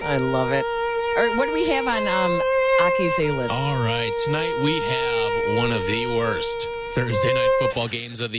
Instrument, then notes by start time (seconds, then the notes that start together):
violin
0.00 A#4
1.92 C5
3.22 A#4
7.10 C5